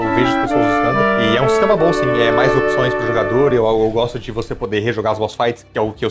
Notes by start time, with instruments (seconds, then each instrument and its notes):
0.00 bassoon C#4, clarinet E4, oboe E5, flute A5
0.23 flute G5
0.46 bassoon D4, clarinet A4, oboe D5, flute F5
0.92 bassoon G3, clarinet A#4, flute E5
1.40 bassoon A3, clarinet A4, oboe C#5
1.67 clarinet G4
1.76 bassoon D3, clarinet F#4, oboe A4, flute D5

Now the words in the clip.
Eu vejo as pessoas usando e é um sistema bom, sim. É mais opções pro jogador. Eu, eu gosto de você poder rejogar as boss fights, que é o que eu